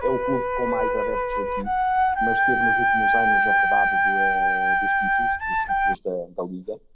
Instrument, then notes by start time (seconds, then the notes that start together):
flute
0.00 B4
1.63 F#5
2.15 G5
5.39 A5
5.67 G5